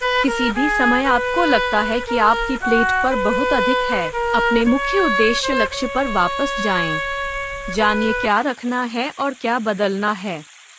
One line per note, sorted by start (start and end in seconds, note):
0.00 0.26 B4
0.26 0.52 A#4
0.54 1.04 G#4
1.04 2.07 B4
2.07 2.58 A#4
2.60 3.09 F#4
3.09 4.12 B4
4.12 4.64 A#4
4.65 5.42 C#5
5.42 5.68 C5
5.70 7.77 C#5
7.78 8.28 B4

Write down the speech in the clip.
किसी भी समय आपको लगता है कि आपकी प्लेट पर बहुत अधिक है, अपने मुख्य उद्देश्य लक्ष्य पर वापस जाएँ। जानिए क्या रखना है और क्या बदलना है।